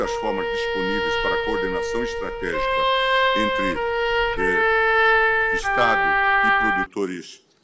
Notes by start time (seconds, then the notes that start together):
0.03 A#4
2.52 C5
3.74 A#4
4.36 A4
5.62 G4